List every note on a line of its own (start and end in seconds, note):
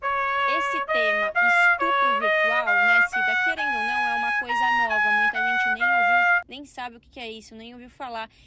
0.02 0.87 C#5
0.87 1.32 D#5
1.34 1.78 F5
1.78 2.20 C#5
2.20 2.65 D#5
2.66 3.10 F5
3.12 3.56 F#5
3.57 4.45 G#5
4.48 4.89 A#5
4.89 5.33 G#5
5.34 5.78 F#5
5.79 6.43 F5